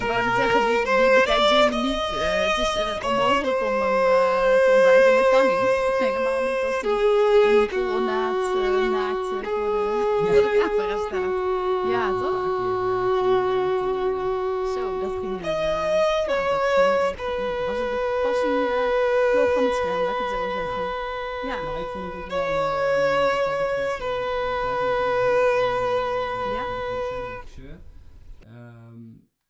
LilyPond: \new Staff \with { instrumentName = "violin" } { \time 4/4 \tempo 4 = 70 ais'4 c''8 d''8 dis''4. cis''8 | c''1 | gis'4 fis'2 gis'4~ | gis'4 fis'2.~ |
fis'2 dis''4 cis''4 | b'1~ | b'2 cis''2 | b'1 | }